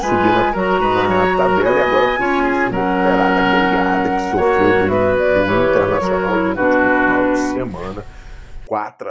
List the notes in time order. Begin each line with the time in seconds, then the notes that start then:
0.00 G#3 F4 B4 G#5
0.52 F#3 F#4 A#4 A#5
0.80 G#3 B4
1.07 F#3 C#5
1.38 A#4
1.62 B3 D#5 G#5
2.16 C#4 F4 C#5
2.42 G#4
2.70 F#3 C#4 A#4 F#5
4.36 A#3 F#4 C#5
4.87 B3 B4 E5
5.18 D5
5.45 E3 G4 C#5
6.00 F#3 F#4 A#4
6.28 E4
6.55 B2 D4 F#4 B4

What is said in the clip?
subir na, na tabela e agora precisa se recuperar da goleada que sofreu do, do Internacional no último final de semana. 4